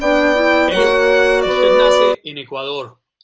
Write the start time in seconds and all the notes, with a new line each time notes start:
0.00 B3 D4 D5 G5
0.34 E4
0.69 A#3 F#4 C#5 F#5
1.41 B3 B4 D5